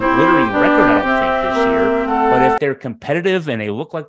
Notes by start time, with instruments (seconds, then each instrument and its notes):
0.00 bassoon C4, clarinet E4, oboe G4, flute C5
0.50 bassoon B3, clarinet D4, flute D5
1.02 clarinet C4, bassoon C4, flute E5
1.54 bassoon A#3
2.05 bassoon A3, oboe A4, flute F#5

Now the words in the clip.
glittering record, I don't think this year, But if they're competitive and they look like